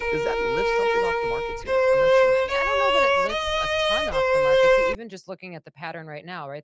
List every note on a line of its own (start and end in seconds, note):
0.00 1.63 A#4
1.66 2.48 C5
2.48 3.29 C#5
3.29 4.11 D#5
4.11 4.94 C5